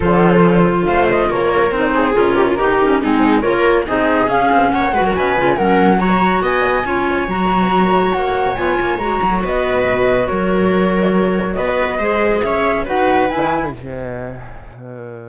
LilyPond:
<<
  \new Staff \with { instrumentName = "flute" } { \time 4/4 \tempo 4 = 140 c''2 f''8 dis''8 cis''4 | c''4 ais'2 gis'4 | cis''4 dis''4 f''4 fis''4 | gis''4 fis''4 ais''4 gis''4~ |
gis''4 ais''2 fis''4 | gis''4 ais''4 dis''2 | cis''2. dis''4~ | dis''4 e''4 fis''4 gis''4 | }
  \new Staff \with { instrumentName = "viola" } { \time 4/4 a'2 c''4 ais'4~ | ais'8 gis'4 g'16 f'16 g'4 dis'4 | ais'4 gis'2 cis''8 b'16 ais'16 | b'4 ais'4 cis''4 dis''4 |
cis''1~ | cis''2 b'2 | ais'2. b'4 | c''4 cis''4 b'2 | }
  \new Staff \with { instrumentName = "clarinet" } { \time 4/4 f'1 | dis'4 f'4 dis'8 cis'8 c'4 | f'4 dis'4 cis'4. fis'8~ | fis'8 f'8 cis'4 fis'2 |
f'4 fis'2. | f'4 fis'2.~ | fis'1 | gis'2 fis'4 e'4 | }
  \new Staff \with { instrumentName = "cello" } { \time 4/4 f2 a4 ais4 | c'4 cis'4 dis'4 gis4 | ais4 c'4 cis'8 c'8 ais8 gis16 fis16 | cis'8 cis8 fis2 b4 |
cis'4 fis2 ais4 | b8 ais8 gis8 fis8 b4 b,4 | fis2. b4 | gis4 cis'4 dis'4 e'4 | }
>>